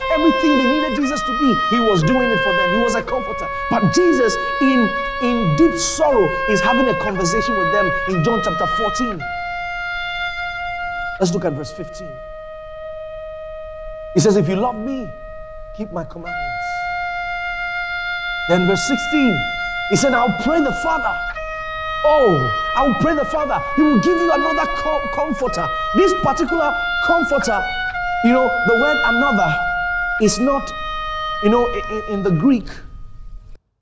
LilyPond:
\new Staff \with { instrumentName = "oboe" } { \time 4/4 \tempo 4 = 59 c''4 dis''4 c''4 cis''4~ | cis''2 c''4 cis''4 | dis''4 f''2 dis''4~ | dis''1 |
f''1~ | f''4 dis''2 cis''4~ | cis''4 dis''4 f''4 fis''8 f''8~ | f''4.~ f''16 dis''2~ dis''16 | }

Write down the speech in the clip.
Everything they needed Jesus to be, he was doing it for them. He was a comforter. But Jesus, in, in deep sorrow, is having a conversation with them in John chapter 14. Let's look at verse 15. He says, If you love me, keep my commandments. Then verse 16, he said, I'll pray the Father Oh, I will pray the Father. He will give you another com- comforter. This particular comforter, you know, the word another is not You know, in, in the Greek,